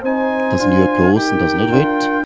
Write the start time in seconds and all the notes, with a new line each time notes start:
0.00 C4 D#4 C5 G#5
0.58 D4 F4
1.13 D#4 G4 A#4 G5
1.69 D4 F4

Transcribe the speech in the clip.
dass New Grossen das nicht will.